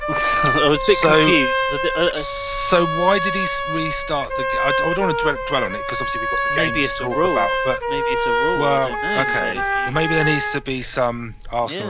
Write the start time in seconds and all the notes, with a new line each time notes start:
0.00 D5
0.72 C5
2.15 C#5
4.29 C5
4.99 A#4
5.33 C5
5.69 C#5
7.09 C5
7.80 A#4
8.89 G#4
9.55 G4
9.92 G#4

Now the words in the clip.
I was a bit so, confused because I, did, I, I, So why did he restart the? I, I don't want to dwell, dwell on it because obviously we've got the game to talk about. But maybe it's a rule. Well, okay. You... Well, maybe there needs to be some. Arsenal yeah.